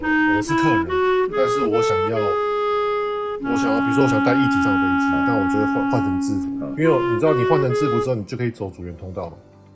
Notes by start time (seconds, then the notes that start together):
0.01 D#4
0.45 E4
0.85 F#4
1.29 G#4
1.69 A4
2.12 G#4
3.39 C#4
6.81 F4
7.22 F#4
7.66 G#4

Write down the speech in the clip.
我是客人，但是我想要，我想要，比如说我想带一体上飞机，但我就会换换成制服，因为你知道你换成制服之后，你就可以走组员通道嘛。